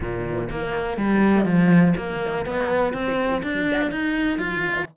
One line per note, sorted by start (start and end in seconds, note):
0.01 0.49 A#2
0.50 0.97 A#3
0.97 1.45 G3
1.45 1.94 F3
1.96 2.45 A#3
2.45 2.93 B3
2.93 3.42 C4
3.43 3.91 D4
3.91 4.38 D#4
4.38 4.85 F4